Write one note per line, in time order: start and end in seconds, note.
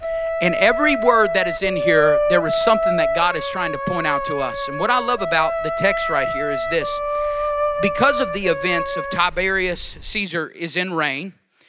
0.00 1.60 E5
1.60 2.40 D5
2.40 3.19 E5
3.19 5.17 C#5
5.17 6.77 E5
6.79 8.39 D5
8.42 9.22 C#5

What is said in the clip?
And every word that is in here, there is something that God is trying to point out to us. And what I love about the text right here is this because of the events of Tiberius Caesar is in reign,